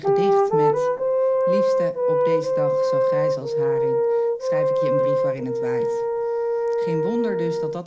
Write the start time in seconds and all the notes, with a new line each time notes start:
0.03 G4
0.50 A4
0.73 B4
0.97 C5
1.94 B4
2.43 C5
3.42 A#4
4.39 C5
5.38 A#4